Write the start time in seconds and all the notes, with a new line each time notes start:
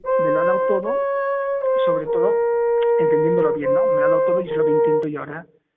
0.04 C5
0.83 C#5
1.61 C5
2.05 A#4
3.62 C5
4.46 A#4